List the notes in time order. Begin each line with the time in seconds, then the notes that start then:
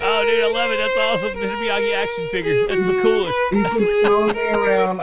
0.00 A#4
0.52 C5
1.34 A#4
2.43 G#4
2.69 F#4
3.25 B4
3.54 A#4
3.78 G#4
4.33 A#4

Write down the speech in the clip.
Oh, dude, I love it. That's awesome. Mr. Miyagi action figure. That's the coolest. He's been following me around.